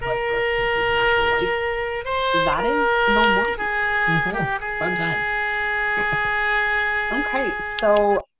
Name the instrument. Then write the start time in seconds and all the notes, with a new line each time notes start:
oboe
0.01 A#4
2.04 C5
2.57 A#4
3.57 G#4
4.33 G4
4.60 G#4